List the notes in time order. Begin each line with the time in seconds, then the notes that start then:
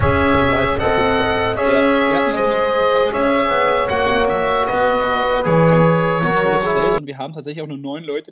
0.00 C#4 G#4 C#5 E5
0.78 C4 A4 D#5 F#5
1.56 C#4 G#4 C#5 E5
2.33 G#3 C5 D#5
3.12 C#4 C#5 E5
3.49 B3
3.88 A#3 F#4 F#5
4.28 E5
4.66 B3 B4 D#5
5.44 E3 G#4 C#5
6.22 F#3 F#4 A#4
6.62 E4 G#4